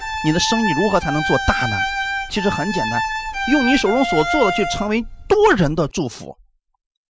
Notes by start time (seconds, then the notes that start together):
0.00 A5
1.00 G5
2.35 A5
3.33 G5
3.85 F5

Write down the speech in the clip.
你的生意如何才能做大呢？其实很简单。用你手中所做的去成为多人的祝福。